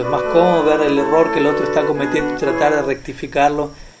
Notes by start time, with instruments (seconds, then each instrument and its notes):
0.00 bassoon B3, clarinet F#4, oboe B4, flute D5
0.23 bassoon A3
0.48 bassoon G#3, clarinet E4
0.95 bassoon A3, oboe A4, flute C#5
1.43 bassoon D3, clarinet F#4, flute B4
1.93 bassoon B2, clarinet D4, oboe G#4
2.17 oboe F#4
2.40 bassoon E3, clarinet E4, oboe G#4, flute C#5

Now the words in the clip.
Es más cómodo ver el error que el otro está cometiendo y tratar de rectificarlo